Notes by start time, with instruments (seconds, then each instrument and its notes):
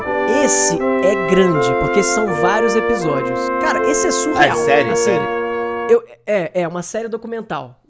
0.00 tuba B3, trombone D4, horn G4, trumpet D5
0.78 tuba C4, trombone C4, trumpet E5
1.51 tuba A3, horn F4, trumpet F5
2.26 trombone A#3, tuba A#3, trumpet D5
3.01 trombone C4, trumpet C5
3.75 tuba A3
4.46 tuba A#3, trombone A#3, trumpet C#5